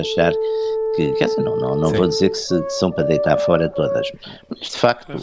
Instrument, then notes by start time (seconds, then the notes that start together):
horn
0.00 A4
2.48 C#5
2.91 D5
3.72 C#5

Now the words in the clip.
achar que, quer dizer, não, não, não vou dizer que, se, que, são para deitar fora todas, mas de facto.